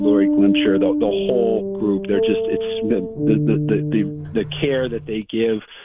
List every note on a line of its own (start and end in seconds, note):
0.00 1.05 D4
1.07 2.11 G3
2.11 3.16 A3
3.16 4.21 D3